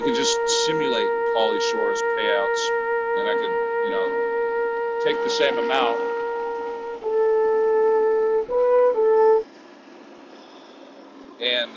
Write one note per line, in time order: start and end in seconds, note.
0.00 7.01 A#4
7.02 8.47 A4
8.49 8.94 B4
8.94 9.42 A4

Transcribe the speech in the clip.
could just simulate Pauly Shore's payouts, and I could you know take the same amount. And